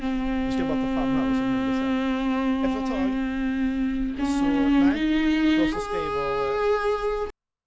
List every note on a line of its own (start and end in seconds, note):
0.00 4.14 C4
4.18 4.94 C#4
4.94 5.72 D#4
5.72 7.30 G#4